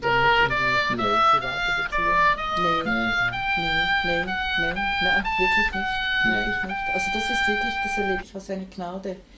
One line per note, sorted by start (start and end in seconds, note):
0.02 0.49 A#4
0.49 0.97 D5
0.97 1.40 E5
1.40 1.88 F5
1.91 2.36 D5
2.36 2.84 D#5
2.85 3.32 F5
3.32 4.26 G5
4.26 4.74 F#5
4.75 5.23 G5
5.24 5.71 A5
5.71 6.67 F#5
6.68 8.23 G5